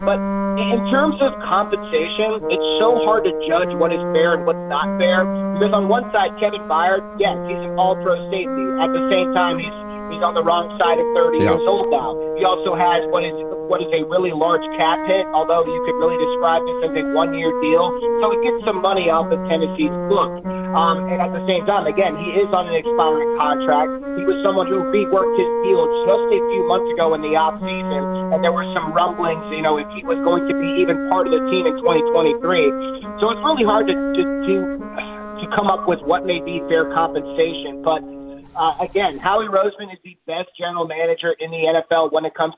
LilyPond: \new Staff \with { instrumentName = "bassoon" } { \time 4/4 \tempo 4 = 50 g4 gis4 dis4 f4 | g4 gis4 f4 c'4 | gis4 ais4 dis2 | dis'4 b4 cis'8 b8 ais8 gis8 |
fis8 f8 fis4 gis4 ais8 c'8 | cis'8 c'8 ais4. gis8 fis4 | gis4 cis'4 c'8 ais8 c'8 gis8 | cis'4 gis4 cis2 | }